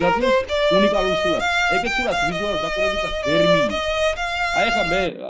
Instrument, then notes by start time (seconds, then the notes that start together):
violin
0.00 A#4
0.21 C5
0.48 D5
0.93 D#5
1.39 F5
1.84 G5
2.11 F5
2.31 D#5
3.22 D5
3.69 D#5
4.16 F5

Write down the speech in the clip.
გაძლევს უნიკალურ სურათს. ეგეთ სურათს ვიზუალურ დაკვირვებისას ვერ მიიღებ. აი ახლა მე